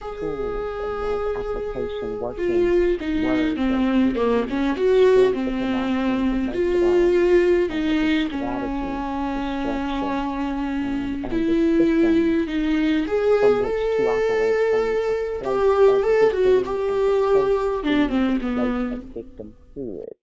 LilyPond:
\new Staff \with { instrumentName = "viola" } { \time 4/4 \tempo 4 = 101 gis'1 | f'4 dis'4 c'4 ais8 cis'8 | fis'4 c'2 f'4~ | f'4 dis'4 cis'2~ |
cis'2. e'4~ | e'4 dis'4 gis'4 a'4~ | a'2 g'4 a'8 fis'8 | g'2 d'8 c'8 b4 | }